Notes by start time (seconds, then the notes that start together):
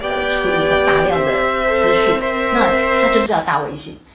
0.00 B3 G4 D5 G5
1.11 C4 C5 E5
1.66 A4
2.18 A#4 C5 E5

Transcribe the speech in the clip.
呃，处理很大量的资讯，那它就是要大卫星，